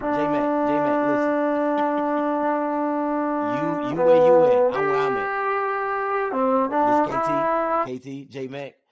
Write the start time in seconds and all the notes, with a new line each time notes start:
0.01 D4
3.96 B3
4.74 G4
6.32 C4
6.69 D4
7.10 E4